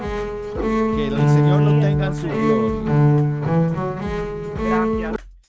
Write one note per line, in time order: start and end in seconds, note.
0.00 0.57 G#3
0.62 1.16 A3
1.16 2.30 D3
2.32 2.87 A3
2.87 3.44 D3
3.45 3.74 E3
3.75 4.00 F#3
4.00 4.57 G#3
4.57 5.15 A3